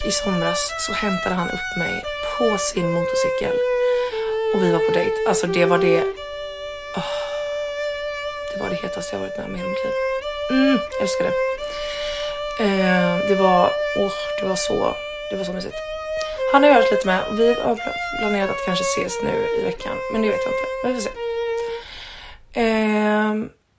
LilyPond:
\new Staff \with { instrumentName = "violin" } { \time 4/4 \tempo 4 = 88 d''4 e''4 fis''4 d''4 | c''4 b'4 a'2 | g'4 d''2.~ | d''2 c''4 d''4 |
c''4 d''2.~ | d''2. dis''4 | c''4 dis''4 f''4 cis''4 | ais'4 c''2 ais'4 | }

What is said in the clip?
i somras så hämtade han upp mig på sin motorcykel. Och vi var på dejt. Alltså det var det... Oh, det var det hetaste jag varit med om i hela mitt liv. Mm, älskar det. Eh, det var... Oh, det var så... Det var så mysigt. Han har jag lite med. och Vi har planerat att kanske ses nu i veckan. Men det vet jag inte. Men vi får se. Eh,